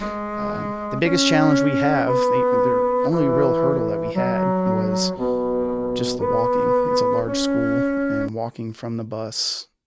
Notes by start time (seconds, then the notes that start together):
0.00 G#3
1.03 C#4
2.06 B3
3.10 E3
4.14 F#3
5.16 B2
6.18 B3
7.26 C#4